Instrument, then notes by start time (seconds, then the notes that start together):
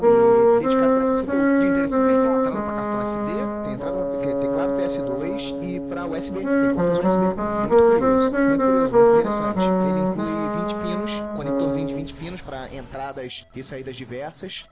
bassoon
0.00 A#3
0.62 C4
1.26 C#4
1.89 C4
2.52 G#3
3.76 C#3
6.42 C#4
6.76 F3
7.02 F#3
7.36 G#3
7.69 A#3
7.99 C4
8.31 C#4
8.57 C4
8.92 A#3
9.23 G#3
9.54 F#3
10.15 G#3
11.40 C#3